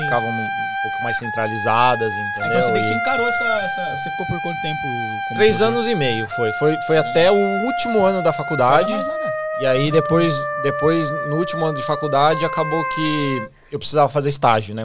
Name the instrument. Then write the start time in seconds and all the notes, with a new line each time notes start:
trumpet
0.00 G5
1.22 G#5
2.40 F5
3.58 G5
6.29 F5
8.70 D#5
9.90 D5
12.29 C5